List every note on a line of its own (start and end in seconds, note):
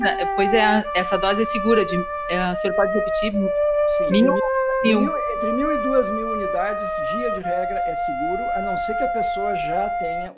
0.00 0.80 G4
0.83 2.47 D5
2.49 3.31 D#5
3.32 4.11 D5
4.11 4.92 C5
4.92 6.56 D5
6.56 7.39 D#5
7.42 10.27 F5